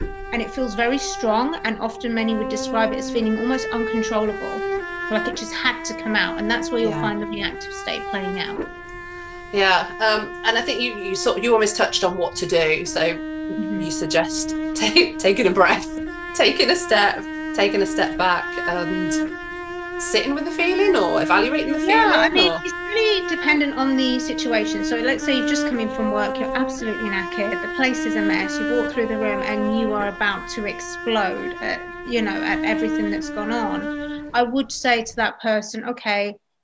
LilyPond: \new Staff \with { instrumentName = "cello" } { \time 4/4 \tempo 4 = 56 g'2 c'4 a'4 | g'8 f'8 e'2 g'4 | f'1 | dis'2. f'4 |
dis'4 f'8 dis'8 f'4 dis'4~ | dis'4 f'4 dis'4. d'8 | c'4 f'4 dis'8 d'8 c'4 | f'2 dis'4 d'4 | }